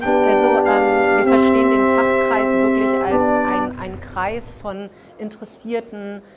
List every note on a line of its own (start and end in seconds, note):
0.00 1.23 B3
0.00 1.26 D4
0.00 3.71 G4
0.00 0.61 G5
0.65 1.26 F5
1.23 3.07 C4
1.23 3.09 C4
1.23 3.09 E5
3.09 3.72 B3
3.09 3.70 D4
3.09 3.71 D5